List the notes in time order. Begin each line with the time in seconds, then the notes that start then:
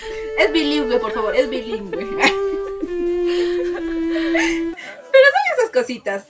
0.02 A4
1.94 G4
2.86 F4
3.79 E4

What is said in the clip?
Es bilingüe, por favor, es bilingüe. Pero son esas cositas.